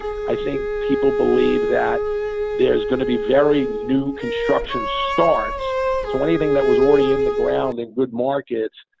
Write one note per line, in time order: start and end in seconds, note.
0.00 4.20 G#4
4.20 4.65 A#4
4.69 5.58 C#5
5.58 6.04 C5
6.04 7.72 G#4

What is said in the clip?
I think people believe that there's going to be very new construction starts. So anything that was already in the ground in good markets